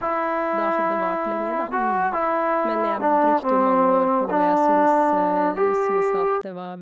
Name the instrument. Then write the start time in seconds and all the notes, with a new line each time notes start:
trombone
0.01 E4
1.71 F#4
2.12 E4
3.00 D4
3.42 C4
4.30 D4
5.56 G4